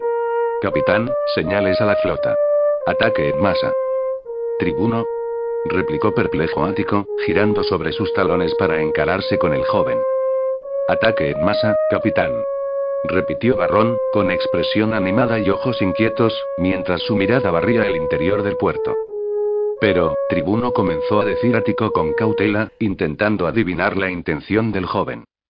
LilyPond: \new Staff \with { instrumentName = "horn" } { \time 4/4 \tempo 4 = 85 ais'4 c''8 d''8 dis''4 d''4 | c''2 ais'2~ | ais'2 gis'4 ais'4~ | ais'4 c''2 cis''4 |
dis''4 cis''2 c''4~ | c''4 cis''2. | b'2~ b'8 a'8 gis'4 | cis''4 b'2 ais'4 | }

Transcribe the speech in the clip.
Capitán, señales a la flota. Ataque en masa. Tribuno, replicó perplejo Ático, girando sobre sus talones para encararse con el joven. Ataque en masa, capitán. Repitió Barrón, con expresión animada y ojos inquietos, mientras su mirada barría el interior del puerto. Pero, tribuno comenzó a decir Ático con cautela, intentando adivinar la intención del joven.